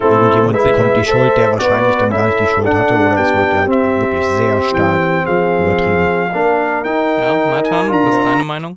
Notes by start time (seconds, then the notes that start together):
0.00 A3 C4 E4 A4
0.51 G#3 E4 B4 E5
1.04 A3 A4 C5
1.57 B3 F#4 B4 D5
2.09 C#4 E4 A4 E5
2.64 D4 F#5
3.14 B3 G4 G5
3.66 C4 E5
4.71 E3 G5
5.23 F3 G#4 F5
6.32 A#3 D4 A#4
6.83 D#4 G5
7.63 G#5
7.87 D4 F4 A#5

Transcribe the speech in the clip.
irgendjemand bekommt die. Schuld, der wahrscheinlich dann gar nicht die Schuld hatte oder es wird halt wirklich sehr stark übertrieben. Ja, Matan, was Ja. ist deine Meinung?